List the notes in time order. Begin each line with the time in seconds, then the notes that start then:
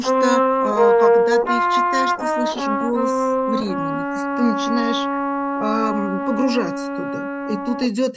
0.03 C4
0.75 A#3
1.45 F4
2.19 D#4
2.57 C#4
2.93 C4
3.65 C#4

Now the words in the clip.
что а, когда ты их читаешь, ты слышишь голос времени, ты, ты начинаешь погружаться туда. И тут идет